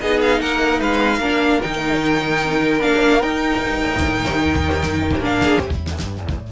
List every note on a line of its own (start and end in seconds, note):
0.00 0.40 B3
0.00 1.21 D#4
0.00 0.41 G#4
0.00 0.20 D#5
0.21 0.40 F5
0.40 0.80 A#3
0.40 0.80 A#4
0.40 0.80 F#5
0.80 1.19 G#3
0.80 1.19 B4
0.80 1.61 F5
1.19 1.59 A#3
1.19 1.61 D4
1.19 5.39 A#4
1.61 2.83 D#3
1.61 2.80 D#4
1.61 2.81 G5
2.80 3.22 A#3
2.80 3.20 D4
2.80 3.21 F5
3.21 5.21 D#4
3.21 4.02 D#4
3.21 5.22 G5
4.04 5.17 D#3
5.17 5.57 A#3
5.17 5.60 D4
5.25 5.60 F5
5.42 5.60 G#4